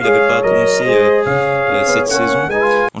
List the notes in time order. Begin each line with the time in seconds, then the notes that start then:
0.00 G#3 G#4 C#5 F5
0.42 F#3 A#4 D#5
0.84 G#3 G#4 C5
1.24 C#3 C#5 F5
1.68 C#4
1.86 B3
2.07 A#3 C#4 F#5
2.47 G#3 D#4 B4 G#5
2.61 F4